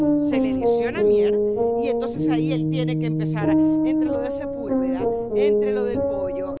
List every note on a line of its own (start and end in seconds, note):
0.00 0.30 D4
0.30 0.61 C4
0.61 0.92 A#3
0.95 1.55 G#3
1.55 2.15 A#3
2.15 3.40 D#3
3.43 4.05 D#4
4.05 4.68 C#4
4.68 4.99 C4
5.00 5.30 A#3
5.30 5.92 G#3
5.94 6.56 C#4